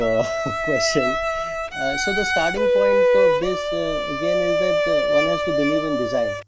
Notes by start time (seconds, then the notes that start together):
0.00 E5
1.71 F#5
2.56 B4
3.41 D5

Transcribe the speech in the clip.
uh, question. Uh, so the starting point of this uh, again is that uh, one has to believe in design,